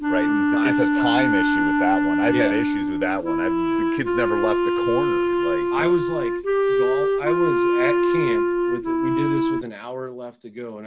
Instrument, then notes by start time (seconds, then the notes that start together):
clarinet
0.00 D4
3.22 E4
4.03 F4
6.43 G4
7.23 F4
8.81 E4